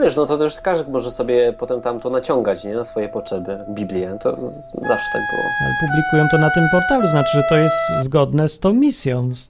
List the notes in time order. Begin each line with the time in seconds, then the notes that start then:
0.00 E5
4.82 G#5
5.88 F#5
6.97 E5